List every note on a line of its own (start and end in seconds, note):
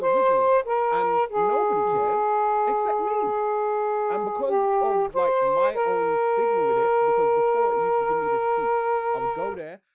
0.00 0.64 C5
0.65 1.29 A#4
1.29 4.45 G#4
4.45 5.09 G4
5.13 5.73 C5
5.73 9.56 A#4